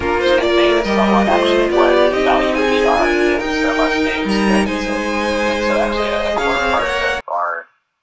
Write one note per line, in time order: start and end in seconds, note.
0.00 0.64 A#3
0.00 0.21 D4
0.00 0.42 F4
0.00 0.20 A#4
0.20 0.40 D#4
0.20 0.40 C5
0.40 0.83 F4
0.40 1.28 A#4
0.40 0.83 D5
0.65 0.84 A3
0.84 1.27 G3
0.84 1.30 G4
0.84 1.70 D#5
1.28 1.70 A3
1.28 2.11 F4
1.28 1.70 C5
1.70 2.11 B3
1.70 2.56 G4
1.70 2.12 D5
2.11 2.96 C4
2.11 2.96 D#4
2.11 2.54 D#5
2.54 2.99 G#4
2.54 3.39 G#5
2.97 3.40 D4
2.97 3.40 F4
2.97 4.66 A#4
3.39 4.24 D#4
3.39 5.93 D#4
3.39 4.24 G5
4.24 4.66 G3
4.24 4.66 A#5
4.66 6.36 G#3
4.66 6.37 C5
4.66 5.93 G#5
5.93 6.77 G#4
5.93 6.37 D#5
6.37 6.58 C#4
6.37 7.21 C#5
6.37 6.80 F5
6.58 6.79 C4
6.77 7.21 A#3
6.77 7.20 A#4
6.85 7.21 F#5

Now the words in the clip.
to convey to someone actually what the value of VR is unless they experience it. Yeah. So actually, a, a core part of our